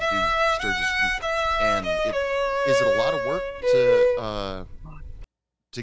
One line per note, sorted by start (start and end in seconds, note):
0.00 0.59 E5
0.59 1.19 F#5
1.21 1.82 E5
1.83 2.12 D#5
2.12 3.61 C#5
3.61 4.22 B4